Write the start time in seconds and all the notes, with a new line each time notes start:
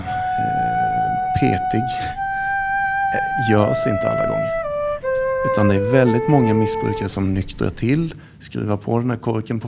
0.00 F#5
2.14 G5
3.56 E5
4.63 D5
5.02 C5
5.72 B4
6.04 A4